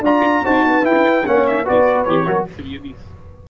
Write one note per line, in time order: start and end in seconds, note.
0.00 0.41 D4
0.00 0.44 F4
0.00 0.43 D5
0.00 0.45 A#5
0.43 0.83 D#4
0.43 0.82 F#4
0.43 0.64 C5
0.43 0.85 A5
0.66 1.26 B4
0.82 1.23 E4
0.82 1.24 E4
0.82 1.26 G5
1.25 1.67 A#3
1.25 1.65 C#4
1.25 1.63 C#5
1.25 1.46 F#5
1.47 1.67 E5
1.63 2.06 B3
1.63 2.06 F#4
1.63 2.25 B4
1.63 2.03 D5
2.03 2.27 E3
2.03 2.27 G4
2.03 2.44 C#5
2.27 2.47 F#3
2.27 2.47 F#4
2.27 2.47 A#4